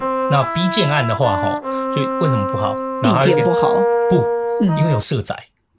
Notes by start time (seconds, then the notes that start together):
0.00 C4
0.40 E4
1.22 D4
1.62 C4
3.24 A#3
4.67 D#4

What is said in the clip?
那 B 建案的话，哈，就为什么不好？地点不好？不，嗯，因为有社宅。